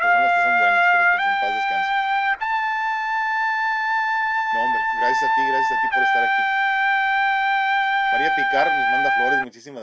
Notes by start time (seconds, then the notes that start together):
0.00 F5
1.18 G5
2.40 A5
5.91 G5